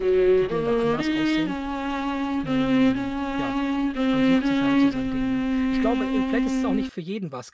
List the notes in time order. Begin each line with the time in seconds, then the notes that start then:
0.00 F#3
0.49 A#3
0.98 D#4
1.46 C#4
2.45 C4
2.95 C#4
3.95 C4
4.41 C#4
4.92 C4